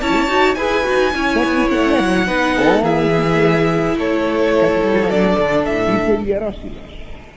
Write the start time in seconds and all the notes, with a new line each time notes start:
0.00 C#4 E4 C#5 A5
0.28 D#4 F#4
0.54 E4 G#4 B4 G#5
0.83 D#4 F#4
1.14 C#4 E4 C#5
1.44 B3
1.70 A3 F#5
1.99 F#3
2.27 B3 D#4 B4
2.56 A4
2.82 E3 E4 G#4 E5
3.96 A3 A4 C#5
4.82 G3
5.07 F#3 D4 D5
5.38 D3
5.65 A2 E5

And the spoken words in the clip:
σου. Τότε είσαι κλέπτης. Όχι κλέπτης. Κάτι χειρότερο. Είσαι ιερόσιλος